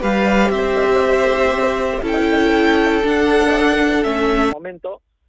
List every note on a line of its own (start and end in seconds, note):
0.00 0.49 G3
0.00 2.02 G4
0.00 0.50 B4
0.00 0.50 F5
0.49 2.01 C4
0.49 2.02 C5
0.49 2.01 E5
2.02 3.03 C#4
2.02 3.02 E4
2.02 4.53 A4
2.02 3.07 G5
3.02 4.03 D4
3.02 4.05 D4
3.02 4.03 F#5
4.03 4.53 A3
4.03 4.53 C#4
4.03 4.53 E5